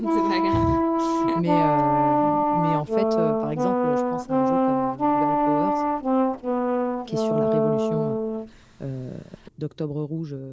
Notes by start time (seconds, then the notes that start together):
0.00 E4
1.42 D4
2.83 A3
3.53 B3
4.25 C4
4.95 D4
6.00 C4
6.40 B3
7.05 A3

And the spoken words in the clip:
c'est pas grave. mais, mais en fait, par exemple, je pense à un jeu comme Dual Powers, qui est sur la révolution d'Octobre Rouge,